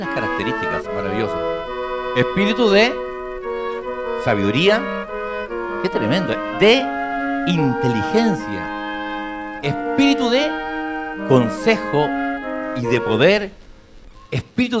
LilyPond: <<
  \new Staff \with { instrumentName = "flute" } { \time 4/4 \tempo 4 = 145 cis''4. dis''8 e''8 fis''8 e''4 | dis''1~ | dis''16 cis''4 dis''2~ dis''8.~ | dis''4~ dis''16 cis''4 dis''4. f''16 |
fis''16 f''2 g''4.~ g''16~ | g''16 gis''2. f''8.~ | f''4 g''2 dis''4 | c''4 f''4 dis''4 cis''4 | }
  \new Staff \with { instrumentName = "oboe" } { \time 4/4 gis'4 a'4 b'2~ | b'1~ | b'16 cis''4 b'2 cis''8.~ | cis''16 b'4 ais'2 c''8.~ |
c''16 gis'2 ais'4.~ ais'16~ | ais'16 c''2. ais'8.~ | ais'1 | gis'2. ais'4 | }
  \new Staff \with { instrumentName = "clarinet" } { \time 4/4 e'4. fis'8 gis'2 | fis'1~ | fis'2~ fis'16 gis'4 ais'8.~ | ais'16 gis'4 f'4 dis'4.~ dis'16~ |
dis'16 cis'2. dis'8.~ | dis'2.~ dis'16 d'8.~ | d'4 dis'2.~ | dis'4 cis'4 dis'4 f'8 fis'8 | }
  \new Staff \with { instrumentName = "bassoon" } { \time 4/4 cis'8 b8 a4 gis8 fis8 e4 | b1~ | b16 ais4 b8 ais8 gis4 g8.~ | g16 gis4 ais8 gis8 fis4 gis8.~ |
gis16 cis4 cis'4 ais4 dis8.~ | dis16 gis2.~ gis8 ais16~ | ais4 dis'2 g4 | gis4 cis'4 c'4 ais4 | }
>>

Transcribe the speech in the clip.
las características maravillosas. Espíritu de sabiduría, qué tremendo, ¿eh? de inteligencia, espíritu de consejo y de poder, espíritu